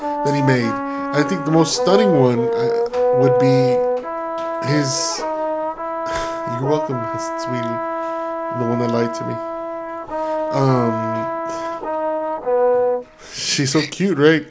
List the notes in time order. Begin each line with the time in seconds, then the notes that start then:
0.00 D4
0.58 C#4
1.75 B3
2.32 A#3
2.89 B3
4.02 E4
5.20 D#4
5.76 E4
6.64 D#4
6.90 E4
10.09 D#4
10.66 E4
11.83 D#4
12.44 B3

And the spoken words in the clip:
that he made. I think the most stunning one uh, would be his. You're welcome, sweetie. The one that lied to me. Um, she's so cute, right?